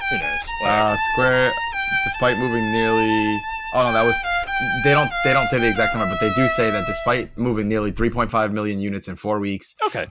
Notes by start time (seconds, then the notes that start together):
0.00 G5
0.21 G#5
0.46 A#5
0.88 A5
1.31 A#5
1.72 G5
2.13 A5
3.85 G5
4.23 F5
4.47 G5
5.10 F5
5.57 G5
5.75 F5
5.96 E5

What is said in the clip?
Who knows? uh, Square, despite moving nearly, oh no, that was they don't they don't say the exact number, but they do say that despite moving nearly 3.5 million units in four weeks, okay.